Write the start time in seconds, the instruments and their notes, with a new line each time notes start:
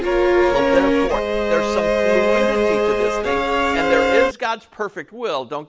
0.00 cello A#3, viola F4, violin A#4 C#5
0.55 viola C#4
1.09 cello G#3, viola G#4, violin C5 D#5
3.23 cello C#4, violin C#5 F5
3.79 violin C5